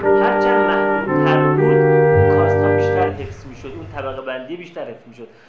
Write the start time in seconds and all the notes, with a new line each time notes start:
0.00 G3 D4 G4 A#4
1.02 D3 C4 F#4 A4
1.56 A#3 G4
2.09 G2 D4